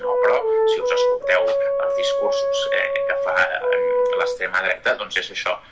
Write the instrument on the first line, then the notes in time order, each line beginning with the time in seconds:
horn
0.00 B4
0.40 A4
0.79 B4
1.20 C#5
3.60 B4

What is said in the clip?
No? Però, si us escolteu els discursos eh, que fa l'extrema dreta, doncs és això,